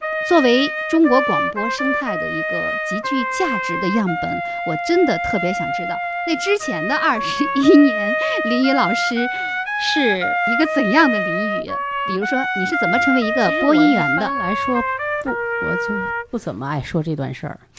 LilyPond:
\new Staff \with { instrumentName = "trumpet" } { \time 4/4 \tempo 4 = 118 dis''2 d''4 c''8 d''8 | dis''2 c''2 | f''1~ | f''4 dis''4 cis''4 dis''4~ |
dis''4 f''4 fis''4 gis''4 | f''4 dis''2 cis''4 | fis''4 f''4 dis''4 f''4 | cis''4 c''8 d''8 ais'2 | }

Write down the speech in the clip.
作为中国广播生态的一个极具价值的样本，我真的特别想知道，那之前的二十一年，林雨老师是一个怎样的林雨？比如说，你是怎么成为一个播音员的？一般来说不，我就不怎么爱说这段事儿。